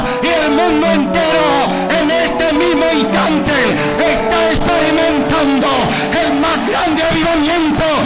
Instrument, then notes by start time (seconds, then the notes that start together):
bassoon
0.00 B3
0.41 A3
0.83 G3
1.05 F#3
1.25 E3
1.63 F#3
2.07 B2
2.51 B3
2.90 A3
3.09 G3
3.29 F#3
3.51 E3
3.74 D3
4.16 A3
4.55 D3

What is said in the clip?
y el mundo entero. En este mismo instante está experimentando el más grande avivamiento